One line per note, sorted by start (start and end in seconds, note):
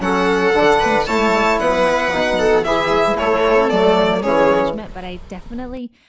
0.00 0.53 F#3
0.00 0.54 C#4
0.00 0.79 A4
0.00 1.05 F#5
0.53 1.06 D3
0.53 1.06 D4
0.79 1.06 B4
1.05 1.59 A3
1.05 2.12 E4
1.05 1.59 C#5
1.05 1.58 A5
1.59 2.12 B3
1.59 2.38 B4
1.59 2.63 F#5
2.12 2.63 B2
2.12 2.63 D#4
2.38 2.64 A4
2.63 3.16 E3
2.63 3.69 E4
2.63 3.18 G#4
2.63 3.16 E5
3.17 3.71 A3
3.17 4.21 A4
3.17 3.69 C#5
3.69 4.23 F#3
3.69 4.22 A3
3.69 4.22 D5
4.21 4.78 E3
4.21 4.74 C#4
4.21 4.74 G#4
4.21 4.75 C#5